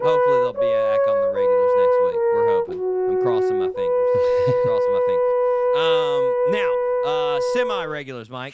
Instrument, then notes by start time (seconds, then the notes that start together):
horn
0.00 B4
0.54 C#5
1.34 B4
2.12 A#4
2.67 F#4
3.74 B4